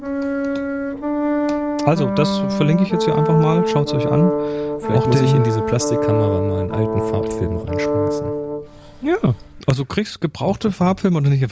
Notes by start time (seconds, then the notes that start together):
0.00 C#4
1.00 D4
1.94 G3
2.88 A3
3.84 D3
4.81 A3
5.77 D3
6.67 A2
7.65 D3